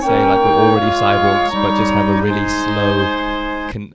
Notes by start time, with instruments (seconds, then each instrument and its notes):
0.00 bassoon A#3, clarinet C#4, oboe C#5, flute G5
0.40 clarinet D#4
0.75 bassoon G#3, clarinet F4, flute F5
1.49 bassoon G3, clarinet D#4, flute A#5
2.26 bassoon G#3, oboe C5, flute G#5